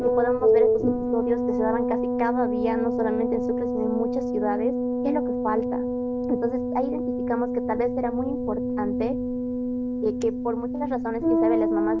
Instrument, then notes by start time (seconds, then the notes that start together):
tuba
0.00 B3
0.40 A3
0.82 B3
11.21 E4